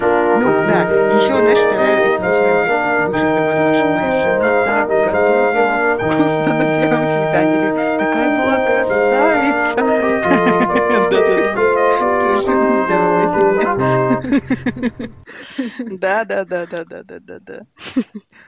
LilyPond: <<
  \new Staff \with { instrumentName = "trumpet" } { \time 4/4 \tempo 4 = 135 ais'2. c''8 d''8 | dis''4 f''2 g''4~ | g''2 f''4 dis''8 f''8~ | f''4. g''2~ g''8~ |
g''4. f''8 g''2 | f''2 dis''2 | d''4 dis''4 f''8 dis''8 d''4 | c''2 b'4 c''4 | }
  \new Staff \with { instrumentName = "horn" } { \time 4/4 f'4 g'8 gis'8 ais'4 gis'4 | g'4 c''4 ais'2~ | ais'4 c''4. ais'4 c''8~ | c''8 ais'2.~ ais'8~ |
ais'2. c''4~ | c''4 ais'2 a'4 | ais'2 c''4 g'4~ | g'4 gis'4 g'2 | }
  \new Staff \with { instrumentName = "trombone" } { \time 4/4 d'4 dis'2.~ | dis'2 d'4 dis'4~ | dis'2~ dis'8 d'8 dis'4~ | dis'8 d'4 dis'2~ dis'8~ |
dis'1~ | dis'4 d'4 dis'8 g'8 f'4~ | f'4 g'4 f'2 | dis'4 d'4. dis'16 f'16 dis'4 | }
  \new Staff \with { instrumentName = "tuba" } { \time 4/4 ais4 dis8 f8 g4 gis8 ais8 | c'8 ais8 gis4 ais4 dis4 | dis'8 d'8 c'8 ais8 gis8 ais8 g8 gis8~ | gis8 ais4 dis2~ dis8~ |
dis8 dis'2 d'8 c'8 ais8 | gis4 ais4 c'4 f4 | ais4 a8 g8 a4 b4 | c'4 f4 g4 c4 | }
>>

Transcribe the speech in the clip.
Ну, да. И еще, знаешь, вторая, если он начинает говорить бывших, наоборот, хорошо, моя жена так готовила вкусно на первом свидании, или такая была красавица. Да-да-да. Тоже нездоровая фигня. Да-да-да-да-да-да-да.